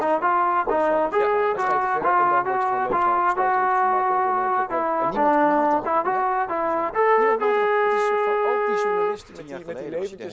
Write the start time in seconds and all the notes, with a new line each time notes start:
0.00 D#4
0.21 F4
0.69 D#4
1.11 G#4
1.56 F#4
2.03 F4
2.45 F#4
2.92 F4
3.36 F#4
4.69 E4
5.15 D4
5.85 E4
6.04 F#4
6.48 E4
6.94 A4
7.40 G#4